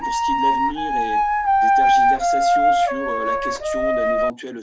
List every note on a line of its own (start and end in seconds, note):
0.00 0.71 A#5
0.75 1.46 G#5
1.46 2.17 G5
2.19 2.86 F5
2.86 3.57 C#5
3.60 4.30 D#5